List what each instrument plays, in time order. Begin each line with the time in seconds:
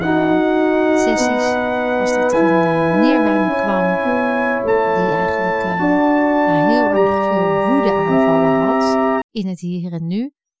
0.00 tuba D#4, trombone D#4, horn F#4, trumpet F#5
1.17 tuba B3, horn B4
2.32 tuba E4, trombone E4, trumpet G#5
2.90 tuba D#4
3.46 tuba C#4, horn C#5
4.04 tuba B3
4.64 tuba A3, trumpet A5
5.78 tuba D4, trombone F#4, horn D5
6.92 tuba G3, trombone G4, trumpet A#5
8.07 tuba C4, horn E5